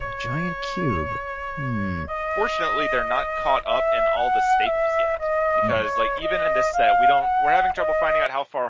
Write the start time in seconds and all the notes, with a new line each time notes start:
0.00 C#5
2.07 D#5
3.64 E5
4.16 F#5
4.66 E5
5.18 D#5
5.68 C#5
6.20 D#5
6.72 F5
7.21 F#5
7.76 D#5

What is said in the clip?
A giant cube. Hmm. Fortunately, they're not caught up in all the staples yet. Because like even in this set, we don't, we're having trouble finding out how far